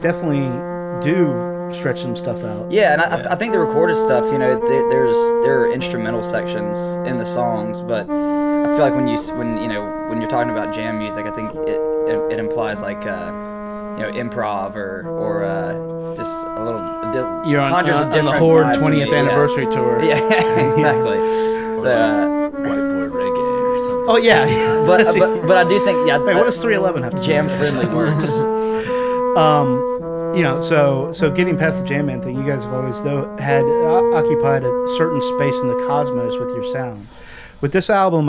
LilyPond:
\new Staff \with { instrumentName = "bassoon" } { \time 4/4 \tempo 4 = 52 f2. a4 | ais4 f2 d'4 | dis'2 dis4 gis4~ | gis4 e4 e'4. dis'8 |
cis'8 b8 a2 d'8 cis'8 | b4 a4 b4 e8 fis8 | gis8 a8 b4 e4 fis4 | gis4 ais4 b2 | }